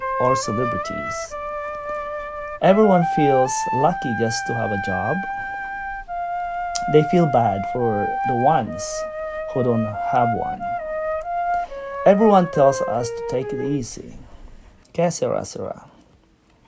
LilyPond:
\new Staff \with { instrumentName = "flute" } { \time 4/4 \tempo 4 = 139 c''4 d''4 e''4 d''4~ | d''2 e''8 f''8 g''4 | a''4 g''2.~ | g''2 f''2~ |
f''2 g''2 | dis''2. f''4 | fis''8 f''8 dis''4 f''4 cis''4 | dis''8 cis''8 c''4 ais'4 gis'4 | }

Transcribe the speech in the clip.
or celebrities. Everyone feels lucky just to have a job. They feel bad for the ones who don't have one. Everyone tells us to take it easy. Que sera.